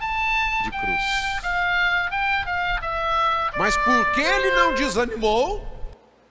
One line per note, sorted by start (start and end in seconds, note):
0.00 0.70 A5
0.71 1.41 G5
1.42 2.11 F5
2.11 2.45 G5
2.45 2.80 F5
2.81 3.51 E5
3.53 4.22 D5
4.23 4.93 C5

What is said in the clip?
de cruz. Mas porque ele não desanimou,